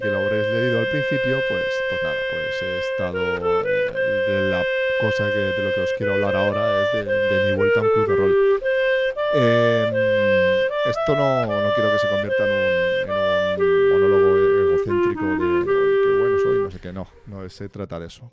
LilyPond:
\new Staff \with { instrumentName = "clarinet" } { \time 4/4 \tempo 4 = 115 c''1~ | c''2 ais'8 a'8 b'8 c''8~ | c''2.~ c''8 b'8 | c''8 d''4 c''4 ais'8 a'8 g'8~ |
g'8 c''4 d''4. c''4~ | c''8 d''8 e''4 d''4. c''8~ | c''4 d''4 g'2~ | g'8 f'8 dis'8 f'8 g'2 | }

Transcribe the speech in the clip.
que lo habréis leído al principio, pues, pues nada, pues he estado eh, de la cosa que de lo que os quiero hablar ahora es de, mi vuelta a un club de rol. Eh, esto no, no, quiero que se convierta en un, en un monólogo egocéntrico de hoy qué bueno soy, no sé qué, no, no se trata de eso.